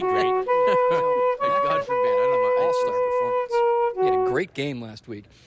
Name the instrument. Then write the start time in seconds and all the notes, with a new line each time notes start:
saxophone
0.00 F#4
0.46 B4
1.38 C#5
1.87 B4
3.48 A#4
3.92 F#4